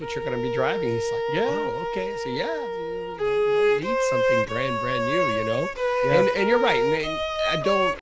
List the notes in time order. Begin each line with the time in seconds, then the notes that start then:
0.00 A#4
3.18 G#4
3.82 C5
4.48 C#5
5.76 B4
6.35 A#4
7.03 D#5
7.64 C#5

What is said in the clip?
what you're going to be driving. He's like, Yeah. oh, okay. So yeah, you know, you don't need something brand brand new, you know. Yeah. And and you're right. And then I don't